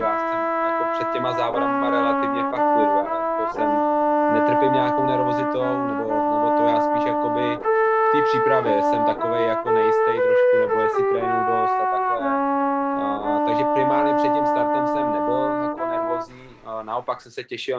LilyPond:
\new Staff \with { instrumentName = "trombone" } { \time 4/4 \tempo 4 = 118 e'2. cis'4~ | cis'4 d'4 e'4 d'4~ | d'2. cis'4 | d'2. a'4~ |
a'4 d'4 e'4 a'4 | b'4 a'8 g'8 fis'2 | cis'2 d'2~ | d'2. e'4 | }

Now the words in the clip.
Já jsem jako před těma závodama relativně fakt v klidu. Já jako jsem netrpím nějakou nervozitou, nebo, nebo to já spíš jakoby v té přípravě jsem takovej jako nejistý trošku, nebo jestli trénu dost a takhle. Uh, takže primárně před tím startem jsem nebyl jako nervózní, uh, naopak jsem se těšil